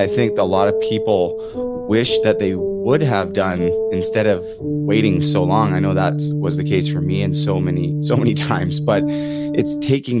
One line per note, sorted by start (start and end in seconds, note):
0.00 0.50 G#3
0.50 1.52 A3
1.53 2.04 B3
2.07 2.56 A3
2.56 3.57 G3
3.57 4.59 A3
4.61 8.91 D3
8.91 9.91 D4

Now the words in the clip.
i think a lot of people wish that they would have done instead of waiting so long i know that was the case for me and so many so many times but it's taking